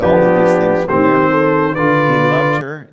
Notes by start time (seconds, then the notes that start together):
0.00 F3 B3 D4 G4
0.86 D#3 C4 G4 C5
1.31 A4
1.72 D3 F4 B4 D5